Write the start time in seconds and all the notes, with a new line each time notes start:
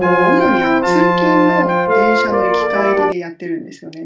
0.00 F3 F4 C5 G#5
0.40 C4 G5
0.62 E4
0.81 F3 F4 A5
1.68 G5
1.87 A3 F5
2.29 A#3 D5
2.50 A#4
2.60 A4
2.72 E4 G4
2.96 D4